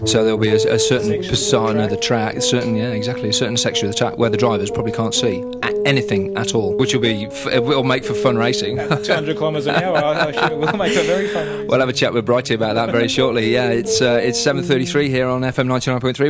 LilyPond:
\new Staff \with { instrumentName = "tuba" } { \time 4/4 \tempo 4 = 128 a,4 a4 gis8 fis8 gis4 | ais4 b2. | ais4 gis4 ais4 b4 | gis4 g4 gis4 cis'4 |
ais4 gis2.~ | gis4 cis'4 ais4 gis4~ | gis4 cis2 cis'8 c'8 | ais8 gis8 g8 a8 ais4 f4 | }